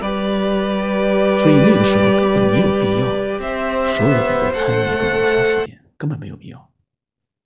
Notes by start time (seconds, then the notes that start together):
0.00 G3 G4 B4 D5
3.39 C4 C5 E5
3.96 B3
4.53 A3 A4 F#5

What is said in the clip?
所以那个时候根本没有必要所有的人都参与一个谋杀事件，根本没有必要。